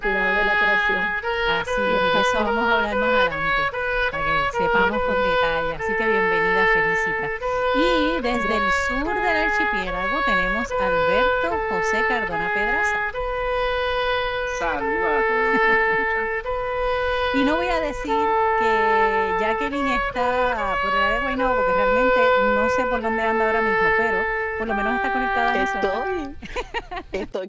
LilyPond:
\new Staff \with { instrumentName = "oboe" } { \time 4/4 \tempo 4 = 73 gis'4. ais'8 b'4 ais'8 b'8 | cis''8 b'8 cis''8 ais'8 b'4 a'4~ | a'4 b'4 cis''4 gis'4 | cis''4 b'4 a'4 gis'4 |
b'2 a'2 | b'2 a'2 | cis''8 b'8 cis''4 b'2 | a'2 g'2 | }